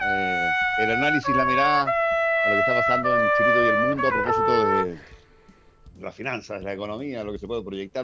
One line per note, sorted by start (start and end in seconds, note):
0.00 1.21 F#5
1.23 1.83 C#5
1.85 3.03 E5
3.03 3.94 D5
3.97 4.10 C#5
4.10 4.26 B4
4.27 4.88 A4